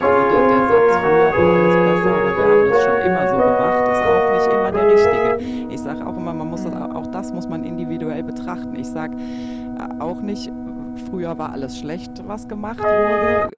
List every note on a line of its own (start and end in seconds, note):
0.00 0.34 C#4
0.00 1.03 F4
0.00 0.69 G#4
0.00 3.36 C#5
0.35 0.69 C4
0.69 1.36 A#3
0.69 1.32 A#4
1.03 1.32 F#4
1.32 2.03 F3
1.32 2.67 G#4
1.32 2.00 B4
2.02 2.36 F#3
2.02 2.34 A#4
2.34 2.70 G#3
2.34 2.68 B4
2.70 3.02 A#3
2.70 4.71 F#4
2.70 3.69 C#5
3.02 3.36 F#3
3.36 4.04 B3
3.36 4.72 D#5
3.69 13.47 B4
4.04 4.71 A#3
4.71 5.04 G#3
4.71 5.37 G#4
4.71 5.39 E5
5.04 5.37 A#3
5.37 13.46 B3
5.37 12.78 D#4
5.37 12.80 F#5
12.78 13.45 G#4
12.78 13.49 D#5